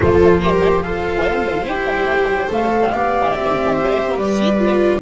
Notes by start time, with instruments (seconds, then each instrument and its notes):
0.00 double bass F3, viola F4 A4, flute C5
0.39 viola G4 A#4
0.82 double bass F4, viola A4 C5, flute F5
1.63 double bass E4, flute G5
1.69 viola G4
2.48 double bass A3, viola A4, flute F5
2.91 double bass B3, viola G4 D5
3.34 double bass C4, flute E5
3.73 viola C5
4.15 double bass G3, viola B4, flute D5
4.58 viola F4